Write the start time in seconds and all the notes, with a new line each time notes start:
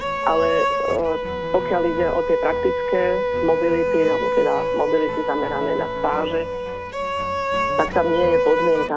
0.00 C#5
1.04 B4
6.92 C#5
7.92 B4